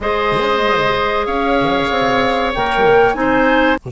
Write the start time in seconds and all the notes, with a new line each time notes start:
0.00 G#3 G#4 C5 D#5
1.26 C#4 C#5 F5
1.90 C4
2.54 A#3 A#4 G5
3.13 C4 D#4 G#5
3.21 C5